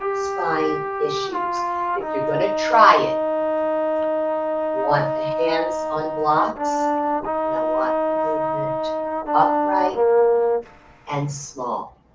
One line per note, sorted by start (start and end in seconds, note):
0.00 1.32 G4
1.32 2.00 F4
2.00 6.55 D#4
6.55 7.23 D4
7.25 9.25 D#4
9.25 9.92 D4
9.95 10.62 A#3